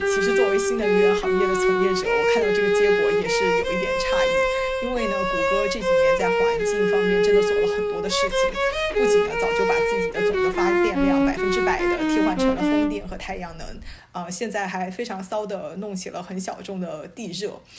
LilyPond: \new Staff \with { instrumentName = "violin" } { \time 4/4 \tempo 4 = 148 g'2 gis'4 fis'4~ | fis'4 ais'4 gis'2 | ais'4 c''2.~ | c''16 cis''2 c''4 ais'8.~ |
ais'16 gis'2.~ gis'8. | cis''8 c''8 cis''8 dis''8 gis'4 ais'4~ | ais'4 gis'8 fis'8 f'4 cis'4 | fis'4 f'8 dis'4 c'8 d'4 | }